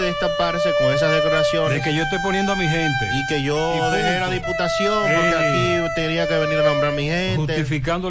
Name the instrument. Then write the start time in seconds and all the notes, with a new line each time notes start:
violin
0.00 D5
1.77 G5
3.55 F#5
4.42 E5
6.16 D5